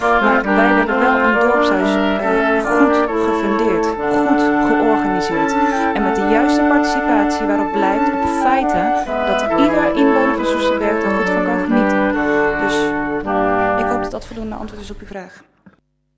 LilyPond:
<<
  \new Staff \with { instrumentName = "flute" } { \time 4/4 \tempo 4 = 136 d''8 c''8 ais'4 c''4 d''4 | e''2 d''4 cis''4~ | cis''4 fis''2. | a''4 g''8 fis''2~ fis''8~ |
fis''4 a''2 g''8 fis''8~ | fis''8 e''4. d''8 cis''4 b'8~ | b'8 cis''4 d''8 cis''8 b'4 a'8~ | a'2 g'2 | }
  \new Staff \with { instrumentName = "oboe" } { \time 4/4 f'4 g'4 f'2 | ais'4 a'4 f'8 g'8 a'4~ | a'1~ | a'1~ |
a'1~ | a'8 b'4 a'8 gis'8 a'4 b'8~ | b'8 a'2 g'4 fis'8~ | fis'2 d'2 | }
  \new Staff \with { instrumentName = "clarinet" } { \time 4/4 ais8 c'8 d'4 c'4 ais8 d'8~ | d'4 cis'4 d'4 e'4~ | e'4 d'2. | e'8 d'8 e'8 cis'8 d'2~ |
d'4. e'8 d'8 e'4 d'8~ | d'8 b4 e'2~ e'8~ | e'4. d'2~ d'8~ | d'2 ais2 | }
  \new Staff \with { instrumentName = "bassoon" } { \time 4/4 ais8 a8 g4 a4 ais4 | g4 a4 ais4 a4~ | a4 d2. | cis'4. a8 d'2~ |
d'4. cis'2 d'8~ | d'8 gis4 e4 a4 gis8~ | gis8 a8 g8 fis4 g4 d8~ | d2 g,2 | }
>>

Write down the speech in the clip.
Maar wij willen wel een dorpshuis goed gefundeerd, goed georganiseerd. En met de juiste participatie waarop blijkt op feiten dat ieder inwoner van Soesterberg daar goed van kan genieten. Dus ik hoop dat dat voldoende antwoord is op uw vraag.